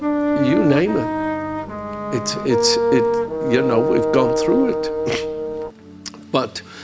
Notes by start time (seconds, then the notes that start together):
0.00 D4
0.86 D#4
1.67 G#3
2.48 A#3
3.27 D#3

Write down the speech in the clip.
you name it. It's, it's, it, you know, we've gone through it. but